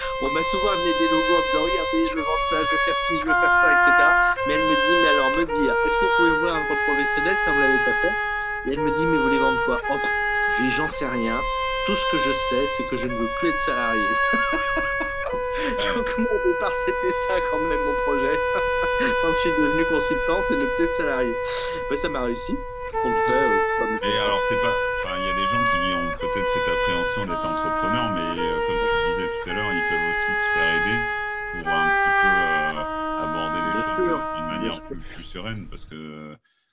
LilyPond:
\new Staff \with { instrumentName = "oboe" } { \time 4/4 \tempo 4 = 55 c''2 cis''4 f'4 | c''4 ais'4 gis'2 | ais'4 gis'4 c''2 | cis''2 b'2~ |
b'1~ | b'4 a'4 b'4 cis''4 | b'4 dis'4 ais'4 gis'4~ | gis'4 g'4 dis'2 | }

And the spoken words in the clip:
On m'a souvent amené des logos en me disant, regardez, je veux vendre ça, je veux faire ci, je veux faire ça, etc. Mais elle me dit, mais alors, me dire, est-ce que vous pouvez ouvrir un compte professionnel? Ça, on me l'avait pas fait. Et elle me dit, mais vous voulez vendre quoi? Oh, je lui dis, j'en sais rien. Tout ce que je sais, c'est que je ne veux plus être salarié. Donc, mon départ, c'était ça quand même, mon projet. quand je suis devenu consultant, c'est ne plus être salarié. Ben, ça m'a réussi. Tout compte fait. Euh, et alors, c'est pas. Enfin, il y a des gens qui ont peut-être cette appréhension d'être entrepreneur, mais euh, comme tu le disais tout à l'heure, ils peuvent aussi se faire aider pour un petit peu euh, aborder les choses d'une manière plus, plus, sereine. Parce que.